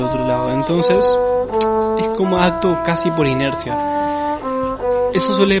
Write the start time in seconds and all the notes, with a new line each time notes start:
0.00 D#4
0.75 B3
1.49 A3
2.21 E4
3.67 D4
4.42 C4
4.80 B3
5.13 C4